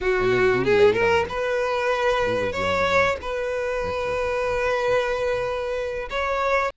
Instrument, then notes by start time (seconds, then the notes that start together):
violin
0.00 F#4
0.64 G#4
0.93 A#4
1.29 B4
2.52 C#5
3.21 B4
6.10 C#5